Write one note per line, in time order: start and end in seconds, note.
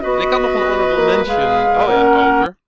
0.00 0.95 B3
0.00 1.24 F#4
0.00 1.88 B4
0.00 1.24 D#5
0.95 1.25 A#3
1.25 1.85 G#3
1.25 1.87 G#4
1.25 1.84 F5
1.84 2.46 A#3
1.84 2.46 C#4
1.84 2.46 A#4
1.84 2.46 F#5